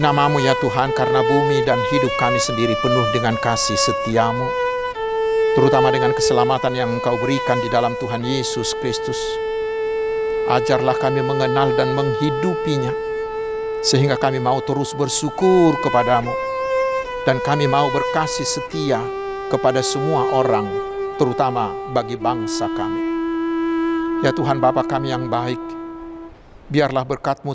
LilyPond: \new Staff \with { instrumentName = "violin" } { \time 4/4 \tempo 4 = 73 b'4 a'4 b'8 cis''8 d''4 | cis''4 b'4 a'2 | b'2 a'2~ | a'1~ |
a'2~ a'8. b'4 c''16~ | c''8. b'2 g'4~ g'16~ | g'2. e'4~ | e'1 | }